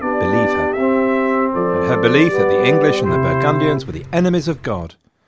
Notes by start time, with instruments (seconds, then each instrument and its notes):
0.00 tuba B3, trombone D4, horn G4, trumpet D5
0.73 tuba C4, trumpet E5
0.79 trombone C4
1.53 tuba F3, horn A4, trumpet D5
2.27 tuba G3, trombone B3
2.34 horn G4
3.03 tuba C3, trombone E4, trumpet C5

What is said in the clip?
believe her. And her belief that the English and the Burgundians were the enemies of God,